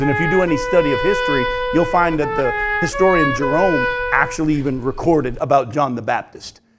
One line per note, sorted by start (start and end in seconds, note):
0.00 0.46 G#4
0.46 2.17 B4
2.20 2.42 A4
2.42 2.91 G#4
2.92 3.40 C#5
3.40 4.37 B4